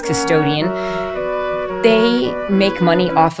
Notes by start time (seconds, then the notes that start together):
0.00 A#3 C#4 C#5 F#5
0.57 F#3 F#4 A#4 E5
1.13 B3 B4 D5
1.67 F#3 A#4 C#5
2.22 B2 B4 D5
2.49 E4 C#5
2.76 B3 D4 B4
3.04 C#4 E4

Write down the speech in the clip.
custodian, they make money off